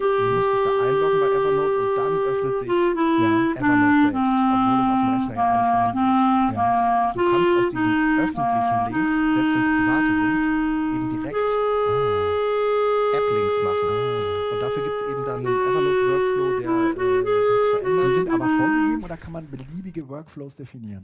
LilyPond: \new Staff \with { instrumentName = "clarinet" } { \time 4/4 \tempo 4 = 101 g'1~ | g'8 f'8 e'4 d'4 c'4~ | c'4 ais4 c'4 ais4 | f'4 dis'4 ais4 dis'4~ |
dis'2. gis'4~ | gis'1~ | gis'2 fis'2 | e'8 fis'8 gis'4 fis'8. e'16 dis'4 | }